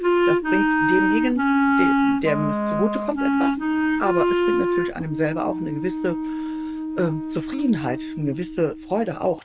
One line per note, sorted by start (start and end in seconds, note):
0.00 0.41 F4
0.41 1.31 D#4
1.34 2.21 C#4
2.21 3.11 G#3
3.13 3.57 C#4
3.57 4.01 D#4
4.03 4.91 F4
4.91 9.39 D#4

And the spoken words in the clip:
das bringt demjenigen, dem, dem es zugutekommt, etwas. Aber es bringt natürlich einem selber auch eine gewisse äh, Zufriedenheit, eine gewisse Freude auch.